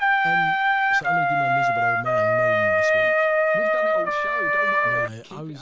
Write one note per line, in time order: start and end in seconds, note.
0.00 1.02 G5
1.03 2.04 F5
2.04 4.05 D#5
4.05 5.07 D5